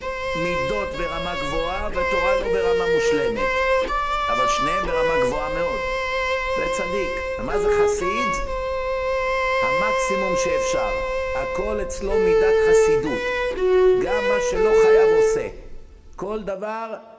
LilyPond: \new Staff \with { instrumentName = "viola" } { \time 4/4 \tempo 4 = 124 c''2 cis''2 | c''4 ais'2 c''4 | d''2 b'4 c''4~ | c''2.~ c''8 gis'8~ |
gis'8 cis''4 c''2~ c''8~ | c''1~ | c''4 a'2 b'4 | fis'4 b'4 a'2 | }